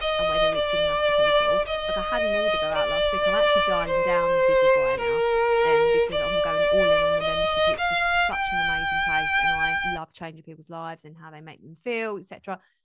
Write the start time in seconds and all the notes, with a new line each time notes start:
0.00 D#5
0.54 D5
1.66 D#5
2.74 D5
3.86 C5
4.97 A#4
6.11 D5
7.20 D#5
7.78 F5
8.31 G5